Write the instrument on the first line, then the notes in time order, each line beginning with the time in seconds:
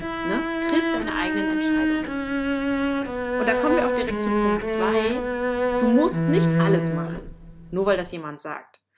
cello
0.00 E4
1.03 D#4
2.06 C#4
3.05 B3
4.09 G#3
4.60 A3
5.11 B3
6.11 E3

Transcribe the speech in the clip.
Ne? Triff deine eigenen Entscheidungen. Und da kommen wir auch direkt zu Punkt zwei. Du musst nicht alles machen, nur weil das jemand sagt,